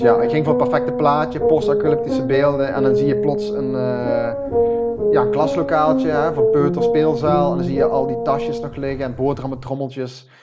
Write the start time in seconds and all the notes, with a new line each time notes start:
0.00 A#3
0.44 B3
1.40 A#3
1.59 G#3
1.84 A#3
2.08 C4
2.30 C#4
2.74 G#3
4.04 C#4
4.51 A#3
4.98 G#3
5.41 C#4
5.86 C4
6.13 A#3
6.35 A3
6.58 F3
6.77 A#3
7.26 F3
7.75 A#3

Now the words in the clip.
Ja, ik ging voor het perfecte plaatje, post-apocalyptische beelden. En dan zie je plots een, eh, ja, een klaslokaaltje hè, van peuter, speelzaal. En dan zie je al die tasjes nog liggen en boterhammen, trommeltjes.